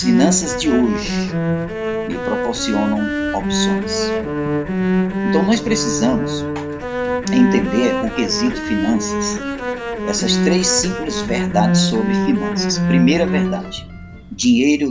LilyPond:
\new Staff \with { instrumentName = "cello" } { \time 4/4 \tempo 4 = 141 fis4 b8 a8 gis8 fis8 e4 | a4 b4 cis'4 d'4 | g4 a4 d4 fis4 | g4 d2. |
b4 g4 c'4 ais8 gis8 | dis'4 gis4 cis'8 b8 ais8 gis8 | fis4 b8 ais8 gis8 fis8 f4 | g4 gis8 fis8 f4 fis4 | }